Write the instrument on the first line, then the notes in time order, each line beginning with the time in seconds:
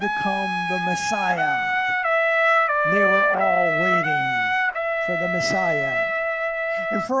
trumpet
0.00 G#5
1.36 F#5
2.03 E5
2.68 D5
3.39 E5
4.03 F#5
4.74 E5